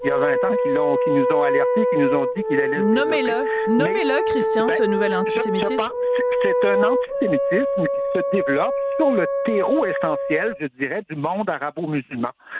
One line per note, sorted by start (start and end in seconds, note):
0.00 2.35 B4
2.35 5.88 A4
5.89 7.07 B4
7.07 10.60 C#5